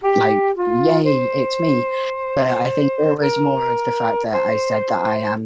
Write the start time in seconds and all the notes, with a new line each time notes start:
0.01 G4
0.54 F4
1.04 C5
3.19 A#4
4.31 C5